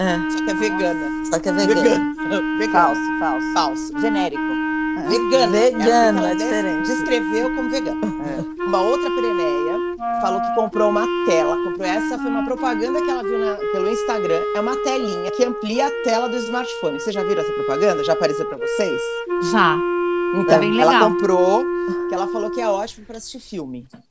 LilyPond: \new Staff \with { instrumentName = "clarinet" } { \time 4/4 \tempo 4 = 84 dis'2 d'4 dis'4~ | dis'4. d'8 dis'4 f'4 | dis'1 | f'2 ais4 f'4~ |
f'8 dis'8 cis'8 dis'8 f'8 g'8 gis'4~ | gis'2 ais'2 | gis'2 ais'4 f'4~ | f'1 | }